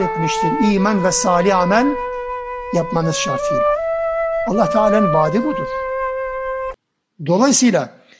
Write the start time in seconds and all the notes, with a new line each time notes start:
0.00 A4
0.75 B4
3.00 C#5
3.38 D5
3.75 E5
4.52 D5
5.23 C5